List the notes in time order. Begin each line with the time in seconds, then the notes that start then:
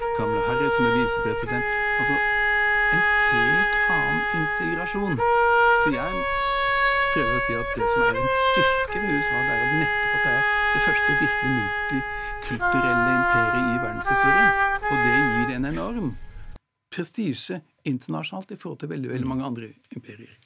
0.00 A#4
1.46 G#4
5.18 A#4
5.91 C#5
7.78 A#4
8.13 C5
8.88 G#4
12.59 F4
14.04 G4
14.81 G#4